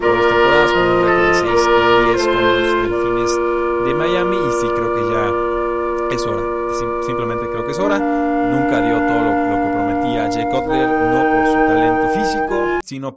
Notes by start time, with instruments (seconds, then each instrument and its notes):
0.00 bassoon A#3, clarinet F4, oboe A#4, flute D5
0.73 bassoon F3, flute D#5
1.05 oboe A4
1.44 bassoon A#3, oboe A#4, flute D5
2.13 bassoon A3, flute C5, oboe C5
2.88 bassoon A#3, oboe A#4, flute D5
7.78 clarinet D4
7.98 flute F5
10.65 bassoon D#3, clarinet D#4, flute G5
12.47 clarinet F4, flute G#5